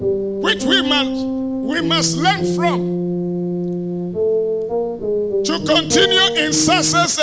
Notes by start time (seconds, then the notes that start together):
0.00 G3
0.60 C4
1.77 E3
2.37 F3
4.13 A3
4.69 A#3
5.01 G#3
5.29 G3
5.59 D#3
5.90 A#3
6.47 D#3